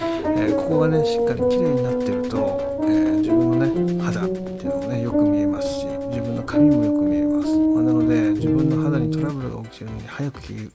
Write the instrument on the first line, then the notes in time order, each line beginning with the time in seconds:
tuba
0.00 E4
0.24 D#4
0.48 C#4
0.70 B3
0.91 A#3
1.38 B3
2.34 C#4
2.78 D#4
3.27 E4
3.74 F3
4.20 F#3
4.64 C#4
5.11 D4
5.54 C#4
6.52 D4
7.43 D#4
8.39 D#3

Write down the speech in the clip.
えーここがねしっかり綺麗になってると、えー自分のね肌っていうのもねよく見えますし自分の髪もよく見えます、まあなので自分の肌にトラブルが起きてるのに早く気